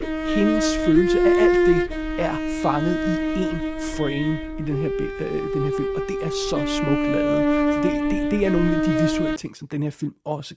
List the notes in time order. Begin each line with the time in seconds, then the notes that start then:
0.02 D#4
0.95 F4
1.89 D#4
4.69 G4
6.54 D4
8.44 D#4